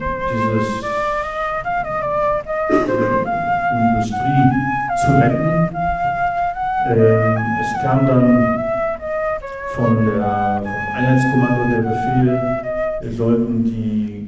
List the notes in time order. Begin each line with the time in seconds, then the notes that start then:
0.00 C5
0.82 D5
1.22 D#5
1.64 F5
1.84 D#5
2.01 D5
2.45 D#5
2.87 C5
3.24 F5
4.10 F#5
4.50 G#5
4.88 F5
5.29 D#5
5.73 F5
6.53 F#5
6.96 D#5
7.35 G#5
7.74 F#5
7.94 E5
8.16 D#5
8.56 E5
8.98 D#5
9.41 C#5
10.18 F#5
10.64 G#5
11.82 F#5
12.25 E5
12.63 D#5